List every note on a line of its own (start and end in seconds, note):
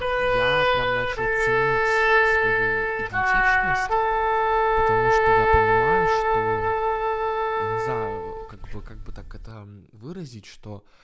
0.00 1.15 B4
1.16 3.09 A4
3.12 3.89 F#4
3.89 8.50 A4